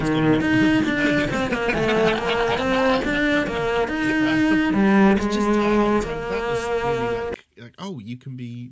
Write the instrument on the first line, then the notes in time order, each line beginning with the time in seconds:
cello
0.00 D#3
0.40 D#4
0.84 D4
1.30 C4
1.51 A#3
1.74 A3
2.17 A#3
2.58 C4
3.04 D4
3.46 A#3
3.88 D#4
4.73 G3
5.19 G#3
6.03 A#3